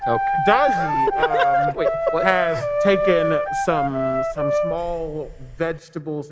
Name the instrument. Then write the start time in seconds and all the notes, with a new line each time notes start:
flute
0.00 G5
0.87 A5
1.09 G5
1.28 F5
1.75 E5
2.60 D5
3.45 G5
3.69 F5
3.91 E5
4.35 D5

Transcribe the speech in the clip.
Okay. Daji um, Wait, has taken some some small vegetables